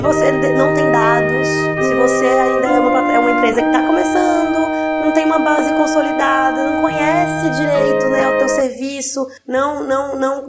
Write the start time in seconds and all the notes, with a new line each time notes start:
0.00 D#3 D#4 G4 D#5
1.76 C4 G4 C5
2.63 D4 F4 F5
3.12 A#4
3.56 D#4 G5
6.87 D#3
7.74 G#3 C5 D#5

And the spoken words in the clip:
você não tem dados, se você ainda é uma, é uma empresa que está começando, não tem uma base consolidada, não conhece direito, né, o teu serviço, não, não, não,